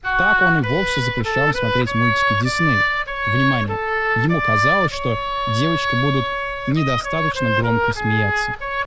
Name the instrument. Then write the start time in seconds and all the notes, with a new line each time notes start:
oboe
0.03 F#4
0.62 B4
1.24 A4
1.53 B4
1.85 C#5
2.44 D5
3.06 C#5
3.68 A4
4.29 D5
4.91 C#5
6.75 D#5
7.04 C#5
7.35 C5
7.63 A#4
7.95 G#4
8.60 C#5